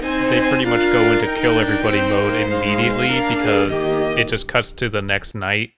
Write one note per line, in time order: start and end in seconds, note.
0.00 0.63 C4
0.00 0.61 D#4
0.00 0.63 C5
0.00 0.63 G#5
0.63 1.24 D4
0.63 1.24 F4
0.63 1.85 A#4
0.63 1.24 F5
1.24 1.53 D#4
1.24 3.07 D#4
1.24 2.47 G5
1.53 1.84 D4
1.85 2.17 C4
1.85 3.06 C5
2.17 2.48 A#3
2.48 3.09 G#3
2.48 3.67 F5
3.06 3.66 A#3
3.06 3.70 D4
3.06 3.37 A#4
3.41 3.69 G#4
3.66 4.28 D#3
3.66 4.31 A#3
3.66 4.30 G4
3.66 4.29 D#5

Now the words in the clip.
they pretty much go into kill everybody mode immediately because it just cuts to the next night.